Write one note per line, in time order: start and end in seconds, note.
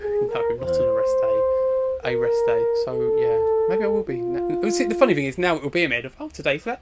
0.00 0.28 G#4
0.28 0.57 A#4
0.58 2.02 C5
2.02 2.89 A#4
2.89 4.06 A4
4.07 5.24 F4